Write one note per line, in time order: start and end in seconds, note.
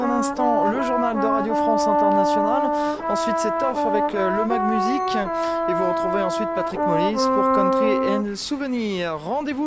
0.00 0.36 C#4
0.36 0.74 D4
0.75 1.12 E4
1.12 1.47 C#4
1.47 2.97 D4
2.99 3.73 E4
3.73 4.11 D4
4.11 4.49 E4
4.49 5.24 F#4
5.24 6.74 E4
6.75 7.12 D4
7.12 8.25 C4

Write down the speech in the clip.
un instant, le journal de Radio France Internationale. Ensuite, c'est Off avec le Mag Music. Et vous retrouvez ensuite Patrick Mollis pour Country and Souvenir. Rendez-vous